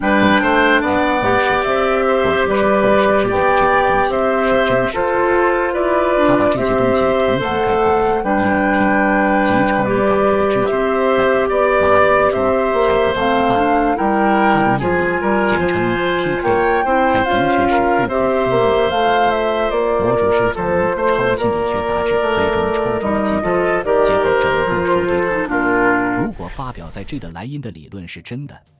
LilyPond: <<
  \new Staff \with { instrumentName = "flute" } { \time 4/4 \tempo 4 = 73 g''4 fis''4 e''4 d''4 | g''4 e''4 c''4 d''4 | e''4 fis''4 g''2 | d''4 e''4 d''4 e''4 |
f''4 g''4 gis''2 | g''4 f''4 e''4 f''8 e''8 | d''4 c''4 d''2 | dis''4 d''8 c''4. ais'4 | }
  \new Staff \with { instrumentName = "oboe" } { \time 4/4 b'8 c''8 d''4. c''8 b'4 | d''4 c''4 a'4 b'4 | c''2 b'2~ | b'4 c''4 d''4 c''4~ |
c''4 ais'4 gis'8 ais'8 c''4 | cis''8 c''4 ais'8 c''2~ | c''8 ais'8 a'8 c''8 ais'2~ | ais'8 a'8 ais'4. a'8 f'4 | }
  \new Staff \with { instrumentName = "clarinet" } { \time 4/4 d'4. g'2~ g'8~ | g'2 f'2 | g'4 a'4 d'2 | g'1 |
c'8 d'8 e'4 f'2~ | f'8 e'8 f'4 g'4 f'4~ | f'1 | dis'8 f'8 g'4 f'8. dis'16 d'4 | }
  \new Staff \with { instrumentName = "bassoon" } { \time 4/4 g8 a8 b4 c'4 g4 | b4 c'4 f'4 e'8 d'8 | c'4 a4 g2~ | g4 c'4 b4 c'8 ais8 |
a4 g4 f8 g8 f4 | ais8 c'8 cis'4 c'8 ais8 a4 | ais4 f8 a8 ais4 a4 | g8 f8 dis4 f4 ais,4 | }
>>